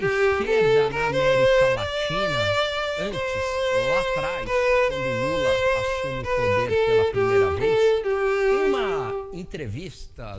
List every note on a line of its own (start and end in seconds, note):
0.00 0.44 G4
0.46 0.90 A4
0.92 1.12 A#4
1.12 1.77 C5
1.77 3.10 D5
3.12 4.45 C5
4.46 4.89 B4
4.89 6.23 C5
6.23 6.68 B4
6.68 7.13 A4
7.13 7.58 G4
7.60 8.03 A4
8.03 9.36 G4